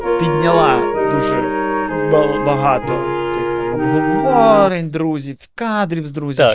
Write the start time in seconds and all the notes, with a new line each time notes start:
0.00 A#3 F4 A#4 C#5
0.47 G#3
0.93 G3 D#4 D#5
1.41 C#5
1.88 G#3 G#4 C5
2.81 C#3 F4 A#4
3.72 D#3 D#4 G4
4.22 C#4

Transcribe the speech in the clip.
підняла дуже багато цих там обговорень, друзів, кадрів з друзів, Так.